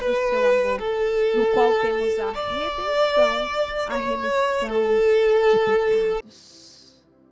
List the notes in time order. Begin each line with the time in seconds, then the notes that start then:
0.00 B4
0.79 A4
2.34 D5
3.90 C#5
4.68 A4